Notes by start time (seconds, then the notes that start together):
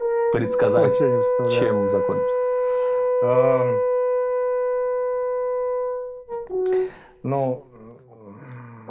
0.00 A#4
0.41 B4
6.28 A#4
6.50 F#4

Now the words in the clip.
предсказать, чем закончится. Ну,